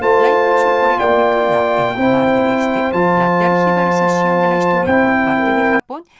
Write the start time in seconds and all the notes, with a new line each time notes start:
0.00 A3 F4 C5 A5
0.98 A#3 D5 G5
1.96 C4 E4 C5
2.92 F3 F4 A5
4.86 C4 E4 G5
5.38 A#4